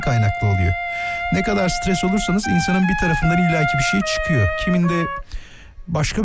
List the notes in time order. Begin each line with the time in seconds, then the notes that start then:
0.00 F5
2.42 G5
2.82 G#5
3.22 F5
4.00 D#5
4.83 C#5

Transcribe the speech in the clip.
kaynaklı oluyor. Ne kadar stres olursanız insanın bir tarafından illaki bir şey çıkıyor. Kiminde başka